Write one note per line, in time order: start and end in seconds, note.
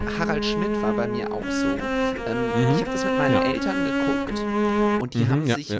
0.00 1.42 G#3
1.42 1.78 C#4
1.79 2.15 C4
2.17 2.86 A#3
2.86 3.55 C4
3.55 4.27 C#4
4.30 5.01 G#3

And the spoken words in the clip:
Harald Schmidt war bei mir auch so. Ähm, Ich habe das mit meinen Ja. Eltern geguckt. Und die haben ja, sich ja.